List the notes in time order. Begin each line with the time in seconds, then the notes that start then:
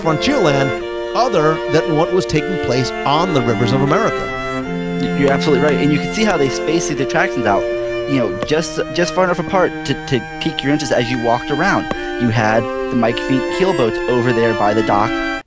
0.00 A3 F4 C5 F5
0.78 A#3 A#4 D5
2.33 D4 A4 F5
2.73 A3
3.08 A#3 D4 G4
3.49 G3
3.85 C4 E5
4.26 C3
4.62 F3 A4 F5
6.17 A3 F4 C5
6.95 A#3 A#4 D5
7.71 A#2
8.48 D#3 D#4 D#5
9.27 G5
10.77 D#4
11.93 D4 F4
12.31 C4 G4 C5
13.08 D4 F4 A5
13.51 E4
13.67 A#5
13.86 F4 A5
14.27 D5
14.62 C#4 E4 E5
15.03 G5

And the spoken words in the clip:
Frontierland other than what was taking place on the rivers of America. You're absolutely right, and you can see how they spaced the attractions out. You know, just just far enough apart to, to pique your interest as you walked around. You had the Mike Fink keelboats over there by the dock,